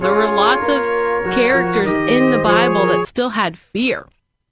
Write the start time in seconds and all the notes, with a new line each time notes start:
0.00 C#4 F4 G#4 C#5
0.59 A#3 A#4
1.23 F#3 F#4
1.53 F3
1.82 D#3 G4 D#5
2.17 C5
2.44 F3 G#4 C#5
2.75 A#4
2.90 G#4